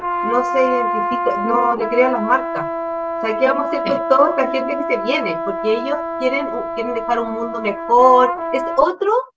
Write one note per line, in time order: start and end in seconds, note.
0.00 1.76 F4
1.79 7.97 E4
7.98 8.37 F4
8.37 8.81 E4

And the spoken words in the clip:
no se identifica, no le crea las marcas. O sea, ¿qué vamos a hacer con toda esta gente que se viene? Porque ellos quieren, quieren dejar un mundo mejor. Es otro